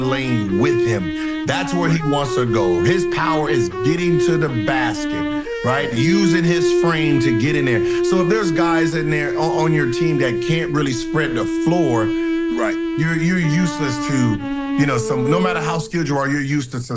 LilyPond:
\new Staff \with { instrumentName = "viola" } { \time 4/4 \tempo 4 = 121 cis'8 dis'8 f'4 dis'4 cis'4 | gis'8 fis'8 f'4. dis'8 f'8 fis'8 | f'4 dis'4 d'4 ais'4 | e'4 f'4 e'4 f'4~ |
f'4 e'4 f'2~ | f'2 e'2~ | e'2. d'4~ | d'4 cis'4 a2 | }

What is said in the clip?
lane with him. That's where he wants to go. His power is getting to the basket, right? Using his frame to get in there. So if there's guys in there on, on your team that can't really spread the floor, right? You're you're useless to you know some. No matter how skilled you are, you're used to to